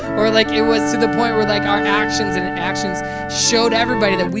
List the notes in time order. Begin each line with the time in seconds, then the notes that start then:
0.00 C#4 E4 A4 E5
0.43 D4 F#5
1.27 D3
2.59 D4
3.42 C#4 E4 A5
3.83 A3 C#5